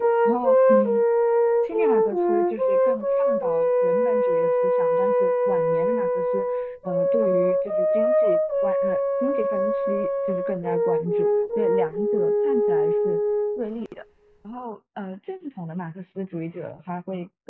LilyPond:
\new Staff \with { instrumentName = "horn" } { \time 4/4 \tempo 4 = 141 ais'4 c''4 ais'2 | a'4 f'4 c''4 cis''4 | b'1~ | b'1 |
cis''2 dis''2 | cis''1~ | cis''4 ais'4 gis'4 ais'4 | gis'1 | }